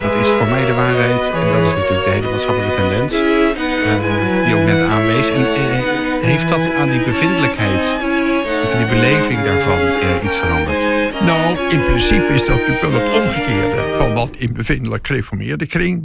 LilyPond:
<<
  \new Staff \with { instrumentName = "violin" } { \time 4/4 \tempo 4 = 135 e''2 dis''4 cis''4~ | cis''4 dis''2 e''4 | fis''4 gis''4. fis''8 e''4 | fis''2 gis''2 |
a''4 gis''2 fis''4~ | fis''4 f''2 g''4 | gis''4 ais''4 gis''2 | g''4 f''2 dis''4 | }
  \new Staff \with { instrumentName = "violin" } { \time 4/4 b'4 cis''4. b'4. | cis''4 b'2 gis'4 | b'2. cis''4~ | cis''4 b'2. |
cis''4 dis''4 cis''2 | c''4 gis'2 ais'4 | c''4 dis''4 cis''8 b'8 ais'4~ | ais'4 c''4 ais'2 | }
  \new Staff \with { instrumentName = "viola" } { \time 4/4 gis'4 fis'2 gis'4 | fis'2. e'4 | dis'4 e'2.~ | e'4 dis'4 e'2~ |
e'4 dis'4 e'4 dis'8 cis'8 | dis'4 cis'2. | dis'4 cis'8 dis'8 f'2~ | f'8 dis'4 d'16 c'16 d'4 g'4 | }
  \new Staff \with { instrumentName = "cello" } { \time 4/4 gis4 ais4 b4 e4 | ais4 b2 cis'4 | b8 a8 gis8 fis8 e4 a4~ | a4 b4 e4 e'8 dis'8 |
cis'4 c'4 cis'4 a4 | gis4 cis4 cis'8 c'8 ais4 | gis4 ais8 b8 cis'4 d'4 | dis'4 gis4 ais4 dis4 | }
>>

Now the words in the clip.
Dat is voor mij de waarheid. En dat is natuurlijk de hele maatschappelijke tendens. Uh, die ook net aanwees. En uh, heeft dat aan die bevindelijkheid en van die beleving daarvan uh, iets veranderd? Nou, in principe is dat natuurlijk wel het omgekeerde van wat in bevindelijk gereformeerde kring